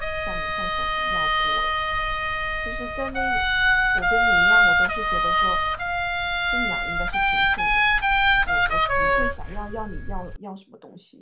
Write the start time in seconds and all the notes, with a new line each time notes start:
0.00 D#5
3.14 F#5
4.01 F5
4.88 D#5
5.78 F5
7.12 G5
7.57 G#5
8.01 G5
8.46 F5
8.69 D#5
8.88 C#5